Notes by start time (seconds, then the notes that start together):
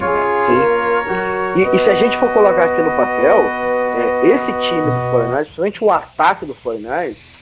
0.00 C#4 F4 G#4 C#5
0.54 A#3 A#4
1.07 F#3 F#4
1.62 B3 B4 D#5
4.84 B2